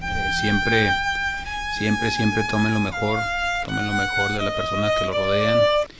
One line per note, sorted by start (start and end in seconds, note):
0.00 1.45 G5
1.45 2.91 G#5
2.91 3.65 F5
3.68 4.38 F#5
4.38 5.11 D#5
5.12 5.85 D5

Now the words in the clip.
eh, siempre, siempre, siempre tomen lo mejor, tomen lo mejor de las personas que lo rodean,